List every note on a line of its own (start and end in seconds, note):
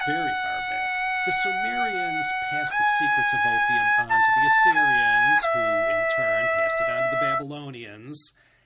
0.00 2.70 F#5
2.70 4.05 G#5
4.08 4.74 A5
4.74 5.41 G#5
5.42 7.43 E5